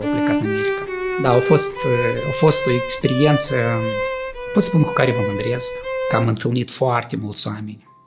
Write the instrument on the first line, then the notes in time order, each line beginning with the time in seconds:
violin
0.02 D4
0.43 G4
0.87 F#4
1.28 G4
1.75 B4
2.15 C5
3.02 D5
3.46 C5
4.34 B4
5.82 C5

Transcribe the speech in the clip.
au plecat în America. Da, a fost, a fost o experiență, pot spune, cu care mă mândresc, că am întâlnit foarte mulți oameni.